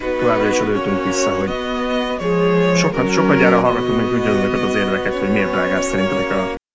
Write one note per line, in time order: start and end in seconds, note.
0.00 0.72 B3
0.00 0.72 D#4
0.00 2.20 F#4
0.00 0.73 B4
0.72 1.45 A#3
0.72 1.45 C#4
0.72 1.47 C#5
1.45 2.18 B3
1.45 2.20 B3
1.45 2.18 D#5
2.18 2.92 F3
2.18 2.94 G#3
2.18 2.93 G#4
2.18 2.91 C#5
2.91 3.65 F#3
2.91 3.65 C#4
2.91 6.57 F#4
2.91 3.64 A#4
3.65 4.38 B2
3.65 5.12 B3
3.65 5.10 D#5
4.39 5.85 B3
5.10 6.57 C#4
5.10 6.57 C#5
5.86 6.57 A#3